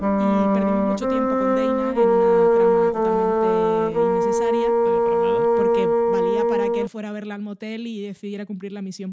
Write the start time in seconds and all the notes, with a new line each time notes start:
0.00 G3
0.99 C4
1.94 A#3
2.92 A3
3.93 A#3